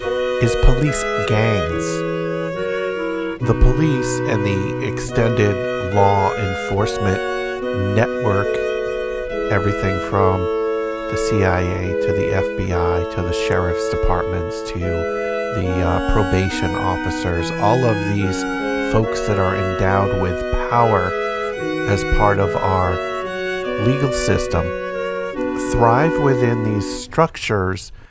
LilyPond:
<<
  \new Staff \with { instrumentName = "violin" } { \time 4/4 \tempo 4 = 71 dis''4 e''8 dis''8 cis''2 | b'2 dis''4 f''4 | fis''4 dis''2 e''4 | cis''2 b'4 cis''4~ |
cis''4. e''4 fis''4.~ | fis''8 gis''4 fis''4 e''4 dis''8~ | dis''8 e''4 fis''4 e''4 fis''8 | d''4 cis''4 b'2 | }
  \new Staff \with { instrumentName = "clarinet" } { \time 4/4 b'2. ais'4 | fis'2 b'2 | cis''4 b'2. | a'2 b'4 a'4~ |
a'4. b'4 cis''4 b'8~ | b'4. ais'8 c''8 cis''4 b'8~ | b'2. cis''4~ | cis''8 b'4 ais'8 fis'2 | }
  \new Staff \with { instrumentName = "clarinet" } { \time 4/4 fis'4 gis'2 fis'8 e'8 | dis'2 fis'4 gis'4 | fis'2. e'4~ | e'1~ |
e'2~ e'8 cis'4 dis'8~ | dis'8 e'8 dis'8 cis'4 fis'4.~ | fis'8 gis'4 fis'4 gis'8 fis'4~ | fis'2 d'2 | }
  \new Staff \with { instrumentName = "tuba" } { \time 4/4 b8 ais8 gis8 fis8 e4 fis4 | b,2 b4 ais8 gis8 | ais4 b4 a4 gis4 | a2 gis4 a4~ |
a4. gis4 ais4 b8~ | b8 e4 fis8 gis8 ais4 b8~ | b8 gis4 dis4 gis8 ais8 fis8 | b4 fis4 b2 | }
>>